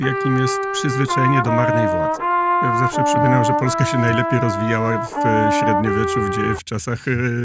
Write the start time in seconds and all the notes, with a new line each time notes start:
0.02 G4
1.08 F4
1.46 D#4
2.19 F4
2.92 D4
3.64 E4
5.15 D4
5.84 G4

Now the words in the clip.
jakim jest przyzwyczajenie do marnej władzy. Zawsze przypominam, że Polska się najlepiej rozwijała w średniowieczu, w, w czasach e,